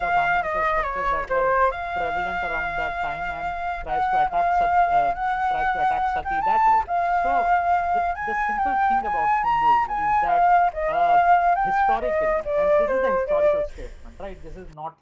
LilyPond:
\new Staff \with { instrumentName = "flute" } { \time 4/4 \tempo 4 = 140 f''4 dis''4 cis''4 c''4 | f''1~ | f''4 fis''4 f''2 | fis''2~ fis''8 g''8 a''4 |
f''2. gis''4 | g''4 gis''4 ais''4 gis''4 | f''4 dis''8 f''4. g''4 | dis''4 d''4 c''4 d''4 | }